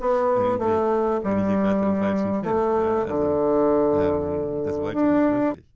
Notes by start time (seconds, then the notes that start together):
0.00 B3
0.58 A3
1.23 G3
2.43 A3
3.07 D3
4.93 D4